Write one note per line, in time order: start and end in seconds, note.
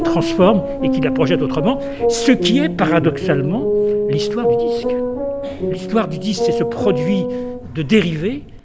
0.00 0.40 E4
0.41 0.79 C#4
0.79 1.57 C4
1.57 1.97 C#4
1.99 2.37 A#3
2.37 2.77 F3
2.78 2.98 D#3
3.00 3.20 C#3
3.20 3.58 F#3
3.58 4.38 G#3
4.41 4.81 A#3
4.81 5.15 B3
5.15 5.55 C#4
5.59 6.37 F#3
6.37 6.77 A#3
6.79 7.59 B3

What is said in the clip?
transforme et qui la projette autrement, ce qui est paradoxalement l'histoire du disque. L'histoire du disque, c'est ce produit de dérivé